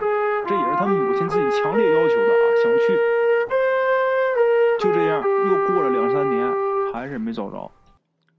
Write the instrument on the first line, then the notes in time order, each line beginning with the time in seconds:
trombone
0.00 G#4
0.44 F4
0.85 G4
1.30 G#4
1.73 A#4
3.50 C5
4.35 A#4
4.80 G#4
5.21 G4